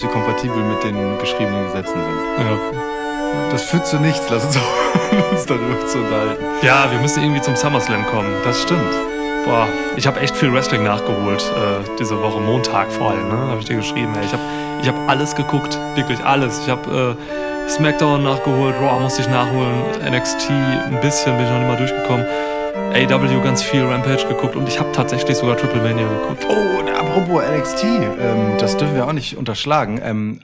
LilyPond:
<<
  \new Staff \with { instrumentName = "violin" } { \time 4/4 \tempo 4 = 66 b'8 cis''8 d''4 e''4 fis''4~ | fis''4 d''4 e''4 fis''4 | g''4 e''4 fis''4 e''4 | d''4 cis''2 fis''4~ |
fis''2. a''4 | ais''2 a''8 g''8 f''4~ | f''4 e''2 d''4~ | d''4 g''8 f''8 e''4 d''4 | }
  \new Staff \with { instrumentName = "horn" } { \time 4/4 fis'4 b'4 a'4. b'8 | cis''4 b'4 a'2 | b'4. a'4. b'4~ | b'4 a'2.~ |
a'2. d''4~ | d''2 e''4 d''4~ | d''2 cis''4 a'4~ | a'4 g'4 c''4 b'4 | }
  \new Staff \with { instrumentName = "saxophone" } { \time 4/4 d'8 e'8 fis'4 e'4 d'4 | cis'4 fis'4 e'4 d'4~ | d'4 e'4 d'8 cis'8 b4~ | b4 e'2 d'4~ |
d'2. fis'4 | g'2 e'4 a'4 | g'8 a'8 ais'4 a'8 g'8 f'4~ | f'8 e'8 d'4 e'8 f'8 g'4 | }
  \new Staff \with { instrumentName = "cello" } { \time 4/4 b2 cis'4 d'4 | ais4 b4 cis'4 d'4 | b4 cis'4 d'4 gis4~ | gis4 a4 a,4 d4~ |
d2. d'4 | ais8 c'8 d'8 a8 cis'4 d'4~ | d'4 g4 a4 d4 | d'8 c'8 b4 c'4 g4 | }
>>